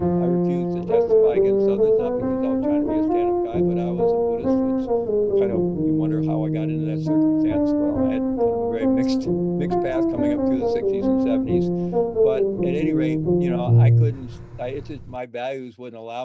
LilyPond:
\new Staff \with { instrumentName = "tuba" } { \time 4/4 \tempo 4 = 136 f2 ais8 a8 g4 | a8 b8 c'4 d'8 dis'8 f'4 | f4 ais4 c'4 ais8 gis8 | g8 f8 dis2. |
dis'4 d'4 c'4 ais4 | c'4 f4 f'8 e'8 d'8 c'8 | ais8 g8 c'4 f4 ais8 a8 | g8 f8 dis4 f4 ais,4 | }